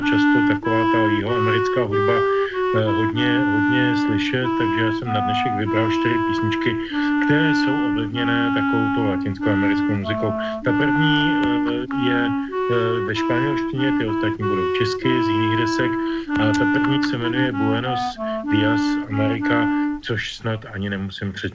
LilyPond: \new Staff \with { instrumentName = "clarinet" } { \time 4/4 \tempo 4 = 96 d'4 e'4 fis'4 g'4 | fis'8 e'8 d'2 e'4 | b4 e'2 d'4~ | d'4 cis'2 d'4 |
a4 d'2 cis'4 | fis'4 e'4 d'8 e'8 fis'4 | e'2 d'4. e'16 d'16 | cis'8 b8 a8 d'4 cis'8 d'4 | }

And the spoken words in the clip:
často taková ta jeho americká hudba e, hodně, hodně slyšet, takže já jsem na dnešek vybral čtyři písničky, které jsou ovlivněné takovou tou latinskoamerickou muzikou. Ta první e, je e, ve španělštině, ty ostatní budou česky z jiných desek a ta první se jmenuje Buenos Dias America, což snad ani nemusím